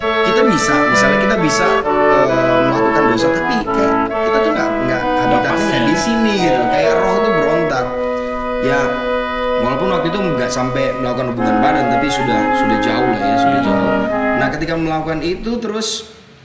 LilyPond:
<<
  \new Staff \with { instrumentName = "flute" } { \time 4/4 \tempo 4 = 132 e''1 | d''4 e''4 cis''4 b'4 | a'4 e''2 fis''4 | gis''2 fis''4 e''4~ |
e''4 dis''2.~ | dis''1~ | dis''4 fis''4 f''8 fis''16 a''16 gis''4~ | gis''8 fis''8 f''4 dis''2 | }
  \new Staff \with { instrumentName = "oboe" } { \time 4/4 cis''4 d''2 cis''4 | a'4 b'4 a'4 gis'4 | e'4 cis''4 b'2~ | b'2. cis''4~ |
cis''4 b'2.~ | b'1~ | b'4 gis'2.~ | gis'2 ais'4 gis'4 | }
  \new Staff \with { instrumentName = "clarinet" } { \time 4/4 a'2 b'4 a'8 g'8 | fis'4 e'2~ e'8 b8 | cis'4 a'4 e'4 dis'4 | e'2 fis'2~ |
fis'1~ | fis'1~ | fis'4 dis'4 cis'4 dis'8 cis'8 | dis'4 cis'2 c'4 | }
  \new Staff \with { instrumentName = "bassoon" } { \time 4/4 a4. d'8 g4 a4 | d4 gis4 a4 e4 | a,4 a4 gis4 b4 | e4 e'4 dis'4 ais4~ |
ais4 b2.~ | b1~ | b4 c'4 cis'4 c'4~ | c'4 cis'4 g4 gis4 | }
>>